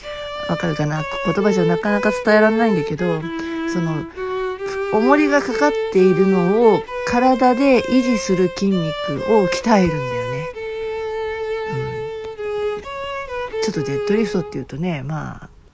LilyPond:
\new Staff \with { instrumentName = "violin" } { \time 4/4 \tempo 4 = 131 d''2 cis''4 a'4 | b'4 a'4. gis'8 e'4~ | e'4 fis'4 g'2 | a'4 g'4. a'8 b'4 |
c''2. d''4 | c''4 b'2 a'4~ | a'2. gis'4 | cis''4 b'8 a'8 gis'2 | }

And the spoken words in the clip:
わかるかな？言葉じゃなかなか伝えられないんだけどその重りがかかっているのを体で維持する筋肉を鍛えるんだよね。うん、ちょっとデッドリフトっていうとねまあ